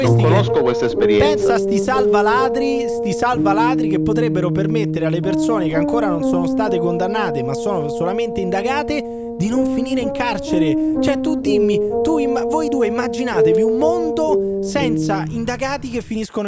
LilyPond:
\new Staff \with { instrumentName = "tuba" } { \time 4/4 \tempo 4 = 126 ais,4 ais4 gis4 g4 | gis4 ais2 dis4~ | dis2. dis'4 | d'4 c'4 ais2~ |
ais1 | c'4 cis'4 dis'4 c'4 | gis4 ais2. | a4 ais4 g4 dis4 | }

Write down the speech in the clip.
questi che- conosco questa esperienza. Pensa a sti salvaladri, sti salvaladri che potrebbero permettere alle persone che ancora non sono state condannate, ma sono solamente indagate, di non finire in carcere. Cioè, tu dimmi, tu imma- voi due immaginatevi un mondo senza indagati che finiscono